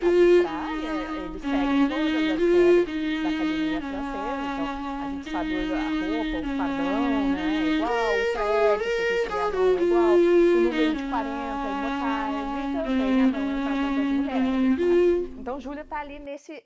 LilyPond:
\new Staff \with { instrumentName = "viola" } { \time 4/4 \tempo 4 = 126 f'4 dis'2 cis'4 | dis'4 f'4 dis'2 | cis'2. dis'4~ | dis'4. cis'2 dis'8~ |
dis'8 ais'4 gis'4 ais'4 gis'8 | fis'8 f'2 dis'8 cis'4~ | cis'2. c'4 | cis'2 c'4 f'4 | }